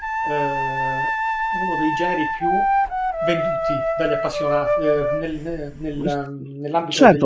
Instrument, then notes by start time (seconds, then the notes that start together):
flute
0.00 A5
2.39 G5
2.89 F#5
3.12 E5
4.31 D5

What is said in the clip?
eh, uno dei generi più venduti dagli appassionati eh, nel- nel- nel- nell'ambito Certo.